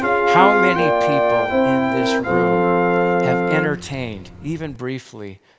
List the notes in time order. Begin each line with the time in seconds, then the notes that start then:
0.00 C#4 F4 G#4 F5
0.37 C4
0.74 A#3 D5 G5
1.48 C4 E4 C5
1.90 A#4
2.22 C4 A4 F5
2.28 F3